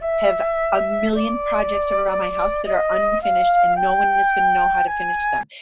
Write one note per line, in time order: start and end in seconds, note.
0.00 1.11 E5
1.14 2.65 D5
2.65 3.20 D#5
3.21 3.75 F5
3.75 4.86 G5
4.86 5.42 G#5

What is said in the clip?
have a million projects around my house that are unfinished and no one is going to know how to finish them.